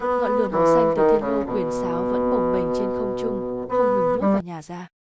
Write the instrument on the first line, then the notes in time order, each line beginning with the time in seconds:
bassoon
0.00 B3
0.51 E3
0.95 D#3
1.20 C#3
1.46 B2
3.68 B3
4.20 G3